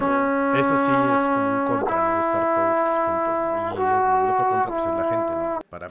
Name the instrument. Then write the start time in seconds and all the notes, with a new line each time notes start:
trombone
0.00 C#4
1.88 E4
3.77 F#4
4.68 E4